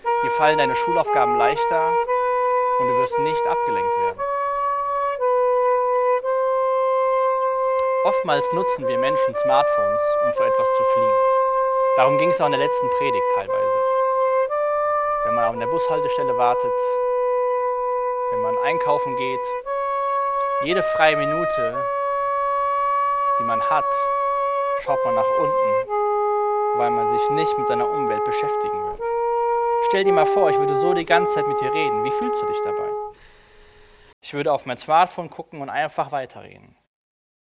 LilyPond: \new Staff \with { instrumentName = "saxophone" } { \time 4/4 \tempo 4 = 58 ais'4 gis'8 ais'8 b'4 ais'4 | cis''4 b'4 c''2 | b'8 c''8 d''4 c''2 | b'4 c''4 d''4 b'4~ |
b'2. cis''4 | dis''4 cis''2. | c''4 gis'2. | ais'4 g'4 gis'2 | }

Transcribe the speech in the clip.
dir fallen deine Schulaufgaben leichter und du wirst nicht abgelenkt werden. Oftmals nutzen wir Menschen Smartphones, um vor etwas zu fliehen. Darum ging es auch in der letzten Predigt teilweise. Wenn man an der Bushaltestelle wartet, wenn man einkaufen geht, jede freie Minute die man hat, schaut man nach unten, weil man sich nicht mit seiner Umwelt beschäftigen will. Stell dir mal vor, ich würde so die ganze Zeit mit dir reden. Wie fühlst du dich dabei? Ich würde auf mein Smartphone gucken und einfach weiterreden.